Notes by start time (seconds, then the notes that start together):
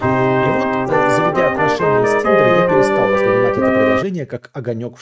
0.00 C3 D#4 G4 C5
0.45 C4
0.88 B3 D4 D5
1.32 C4 D#5
1.56 A#3 D4 D5
1.78 G#3 D#4 G#4 C5
2.01 A#4 D5
2.23 G3 G#4 C5 D#5
2.46 F3
2.67 G3 D4 D5
2.90 B4
3.13 G4
3.56 C4 C5 D#5